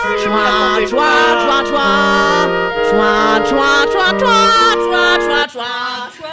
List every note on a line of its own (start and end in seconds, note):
0.00 0.91 G#3
0.00 0.48 G#4
0.00 0.90 B4
0.00 0.90 D#5
0.48 0.90 F#4
0.90 1.36 A#3
0.90 1.81 F4
0.90 4.99 A#4
0.90 1.80 D5
1.37 1.82 G#3
1.80 2.25 G3
1.80 2.72 G4
1.80 2.69 D#5
2.25 2.71 F3
2.69 3.16 D#3
2.69 4.06 G#4
2.69 3.59 F5
3.16 3.61 D3
3.63 4.05 D#3
3.63 4.53 D#5
4.05 4.51 G3
4.05 4.52 G4
4.53 5.43 A#3
4.53 5.43 F4
4.53 5.43 D5
5.01 5.43 G#4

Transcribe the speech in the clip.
je Chouin, chouin, chouin, chouin. Chouin, chouin, chouin, chouin, chouin, chouin, chouin.